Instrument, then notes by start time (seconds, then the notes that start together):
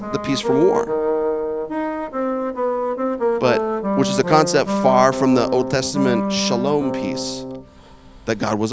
bassoon
0.00 G#3
0.42 A#3
0.86 D#3
1.68 D#4
2.11 C4
2.54 B3
2.96 C4
3.19 A#3
3.41 A3
3.81 G3
4.22 F3
4.65 G3
5.09 C3
5.93 G3
6.77 C3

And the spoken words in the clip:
the peace from war. But, which is a concept far from the Old Testament shalom peace that God was